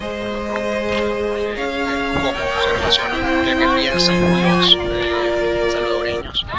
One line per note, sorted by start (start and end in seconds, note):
0.00 1.55 G#3
0.00 2.34 G#4
0.00 1.55 C5
0.00 1.56 D#5
1.55 2.34 C#4
1.55 3.11 C#5
1.55 2.34 F5
2.34 3.11 A#3
2.34 3.12 A#4
2.34 3.89 G5
3.11 3.89 C4
3.11 3.89 E4
3.11 4.69 C5
3.89 4.68 F3
3.89 6.22 F4
3.89 4.67 G#5
4.67 6.22 A#3
4.67 6.22 A#4
4.67 6.22 D5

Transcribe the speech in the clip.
por lo pronto, eh, ver cómo se relacionan, qué, qué piensan los eh, salvadoreños